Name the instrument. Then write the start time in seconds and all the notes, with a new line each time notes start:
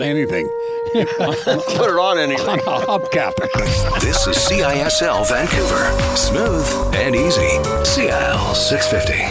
horn
0.00 A#4
1.46 C5
4.04 C#5
4.74 D#5
5.48 C#5
6.94 C5
7.64 C#5
8.41 D#5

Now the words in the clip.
anything Put it on anything. on a hubcap. This is CISL Vancouver. Smooth and easy. CIL 650.